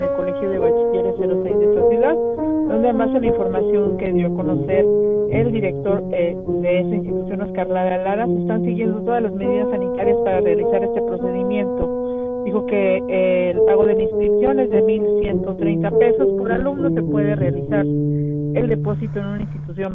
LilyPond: \new Staff \with { instrumentName = "tuba" } { \time 4/4 \tempo 4 = 102 cis'4 ais4 fis8 gis8 ais4 | dis'8 cis'8 c'8 ais8 gis8 fis8 f8 dis16 cis16 | gis4 cis4 fis4 f4 | fis2 f4 fis4 |
b4 ais8 gis8 ais4 b4~ | b2. a4 | gis4 a8 gis8 fis8 e8 a8 g8 | fis8 e8 d8 cis8 d2 | }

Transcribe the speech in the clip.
el Colegio de Bachilleres 06 de esta ciudad, donde en base la información que dio a conocer el director eh, de esa institución, Oscar Lara Lara, se están siguiendo todas las medidas sanitarias para realizar este procedimiento. Dijo que eh, el pago de la inscripción es de 1.130 pesos por alumno, se puede realizar el depósito en una institución